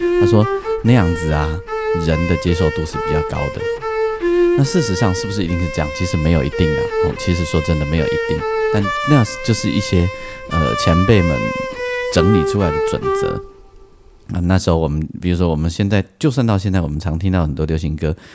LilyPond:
\new Staff \with { instrumentName = "viola" } { \time 4/4 \tempo 4 = 143 f'4 g'8 a'8 ais'2 | a'4 c''4 ais'4 a'4 | c''8 ais'8 a'4 f'4 ais'4~ | ais'4 c''2~ c''8 ais'8~ |
ais'8 a'8 c''2 ais'4 | a'4 d''4 c''2~ | c''4 d''4. c''4. | b'4 g'4 a'4 g'4 | }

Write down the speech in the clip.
他说那样子啊，人的接受度是比较高的。那事实上是不是一定是这样？其实没有一定啊。哦，其实说真的没有一定，但那就是一些呃前辈们整理出来的准则。啊，那时候我们，比如说我们现在，就算到现在，我们常听到很多流行歌，